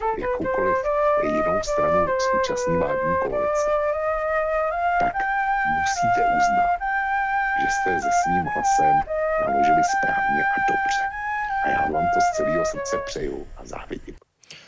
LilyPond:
\new Staff \with { instrumentName = "flute" } { \time 4/4 \tempo 4 = 146 a'8 b'8 c''4 d''4 dis''4 | d''4 c''4 b'4 c''4 | d''4. dis''2 f''8~ | f''8 g''2 f''4.~ |
f''8 g''2. f''8 | g''8 gis''8 g''4 dis''4 f''4 | g''2. gis''4 | g''4 f''4 dis''4 cis''4 | }